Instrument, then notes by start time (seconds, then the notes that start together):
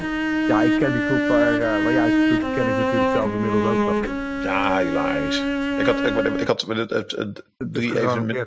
cello
0.00 D#4
0.81 D4
1.61 D#4
2.41 C4
3.22 G#3
4.06 C#4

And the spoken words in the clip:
ja, ik ken die groep waar, waar jij het voor doet, die ken ik natuurlijk zelf inmiddels ook wel. Ja, hilarisch. Ik had, ik, ik had het, het, het, drie evenementen.